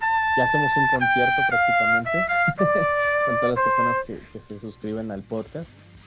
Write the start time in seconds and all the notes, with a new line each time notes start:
0.00 A5
1.00 G5
1.51 F5
2.05 E5
2.28 F5
2.57 D5
3.56 C5